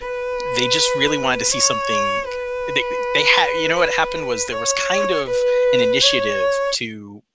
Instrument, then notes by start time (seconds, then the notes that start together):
violin
0.00 B4
1.50 C#5
2.24 B4
4.50 C#5
5.26 B4
6.00 C#5